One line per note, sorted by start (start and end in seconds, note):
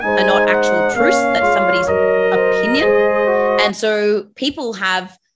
0.00 0.94 G#3
0.00 0.94 D#4
0.00 0.97 C5
0.00 0.46 G#5
0.51 0.95 F#5
0.94 1.40 A#3
0.94 1.40 C#4
0.94 2.34 C#5
0.94 1.87 F5
1.40 1.86 G#3
1.40 1.86 F4
1.86 2.80 F#3
1.86 2.79 A#4
1.86 3.70 D#5
2.34 2.57 C5
2.59 2.77 A#4
2.77 3.70 G#3
2.77 3.26 G#4
2.77 3.70 C5
3.26 3.70 F#4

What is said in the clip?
are not actual truths that's somebody's opinion. And so people have